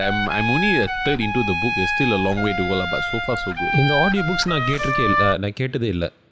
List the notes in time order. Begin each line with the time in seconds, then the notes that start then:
0.00 F#5
0.29 G#5
0.86 F#5
1.20 G#5
2.36 F5
3.55 G5
4.15 F5
4.47 D#5
4.78 D5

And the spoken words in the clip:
I'm I'm only a third into the book. There's still a long way to go, lah, but so far so good. In the audiobooks, நான் கேட்டிருக்கே இல்ல நான் கேட்டதே இல்ல